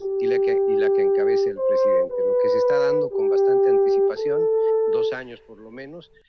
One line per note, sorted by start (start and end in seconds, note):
0.00 1.55 G4
1.56 2.07 C5
2.09 3.10 B4
3.10 4.14 G4
4.15 5.18 A4